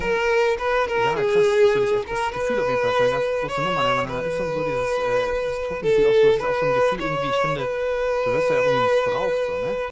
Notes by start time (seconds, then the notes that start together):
0.00 A#4
0.58 B4
0.87 A#4
1.16 G#4
2.06 A#4
2.31 B4
3.48 C#5
4.08 B4
5.82 A4
6.39 B4
6.99 C#5
7.58 B4